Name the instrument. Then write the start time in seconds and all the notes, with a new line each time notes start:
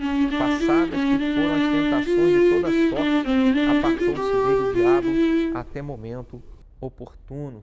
viola
0.00 C#4
0.31 D4
0.60 E4
0.93 C#4
1.19 D4
2.06 F4
2.65 E4
2.97 D4
3.24 C4
3.53 D4
3.83 E4
3.98 F4
4.16 G4
4.74 F4
5.02 E4